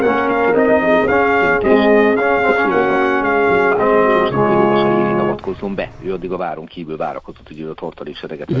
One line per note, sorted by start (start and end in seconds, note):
0.00 0.53 A#3
0.00 0.54 C#4
0.00 0.80 A#4
0.00 0.28 F#5
0.29 0.55 F5
0.53 1.07 C4
0.53 1.07 D#4
0.53 1.07 D#5
0.83 2.70 G#4
1.07 1.61 C#4
1.07 1.62 C#4
1.07 1.61 F5
1.62 2.15 G#3
1.62 2.17 C4
1.62 2.16 D#5
2.16 2.71 C#4
2.16 2.41 C#4
2.16 2.69 F5
2.41 2.55 C4
2.56 3.76 C#4
2.70 3.21 A#3
2.70 3.23 F#4
2.70 3.23 F#5
3.21 3.48 G#3
3.21 4.04 G#4
3.21 3.77 F5
3.49 3.75 F#3
3.78 4.30 G#3
3.78 4.31 C4
3.78 4.31 D#5
4.04 4.31 F#4
4.30 5.37 C#3
4.30 5.39 G#3
4.30 5.39 F4
4.30 5.38 C#5